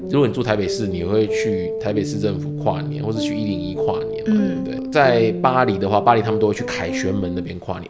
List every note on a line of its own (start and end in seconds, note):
0.00 0.62 F#3
0.62 1.25 G3
1.26 1.87 A3
1.87 3.12 D3
3.14 3.74 D4
3.74 4.36 A3
4.36 4.99 C4
5.01 5.61 F3
5.61 6.24 G3
6.24 6.55 A3
6.58 6.86 B3
6.86 7.48 C4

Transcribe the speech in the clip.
如果你住台北市，你会去台北市政府跨年，或是去一零一跨年嘛，对嗯不对？在巴黎的话，巴黎他们都会去凯旋门那边跨年。